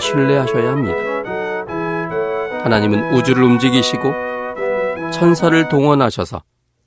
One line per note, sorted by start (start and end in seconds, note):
0.00 0.43 G#3
0.00 0.83 E4
0.00 0.41 B4
0.00 0.44 B4
0.43 0.83 A3
0.43 0.85 A4
0.43 0.75 C#5
0.75 0.82 D#5
0.82 1.24 G#3
0.82 1.04 B3
0.82 1.27 B4
0.82 1.23 E5
1.04 1.25 C#4
1.24 1.67 F#3
1.24 1.66 D#4
1.24 1.66 A4
1.24 1.65 F#5
1.66 2.09 E3
1.66 2.50 E4
1.66 2.07 G#4
1.66 2.09 G#5
2.09 2.51 A3
2.09 2.48 C#5
2.09 2.91 F#5
2.48 2.91 B3
2.48 2.91 D#4
2.48 5.79 B4
2.91 3.31 E3
2.91 3.32 E4
2.91 3.30 G#5
3.30 4.55 B3
3.30 4.56 F#4
3.30 3.71 F#5
3.74 4.55 D#5
4.55 4.75 G3
4.55 4.99 B3
4.55 4.96 E5
4.75 4.95 F#3
4.95 5.37 E3
4.95 5.38 E4
4.95 5.37 G#5
5.38 5.79 B3
5.38 5.79 D#4
5.38 5.79 F#5